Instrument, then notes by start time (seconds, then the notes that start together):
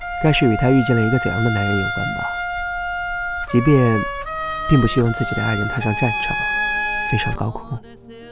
oboe
0.00 F5
3.47 C#5
4.25 D#5
5.04 F5
5.80 G#5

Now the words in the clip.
该是与她遇见了一个怎样的男人有关吧。即便并不希望自己的爱人踏上战场，飞上高空，